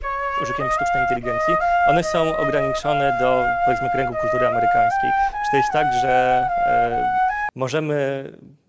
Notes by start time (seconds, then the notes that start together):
0.02 C#5
0.59 D#5
0.78 F5
1.23 D#5
1.60 F5
2.00 D#5
2.82 F5
4.12 D#5
4.52 F5
4.90 G5
5.32 G#5
5.69 F#5
6.48 F5
6.89 F#5
7.29 G#5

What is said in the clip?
z użyciem sztucznej inteligencji, one są ograniczone do powiedzmy kręgu kultury amerykańskiej. Czy to jest tak, że y, możemy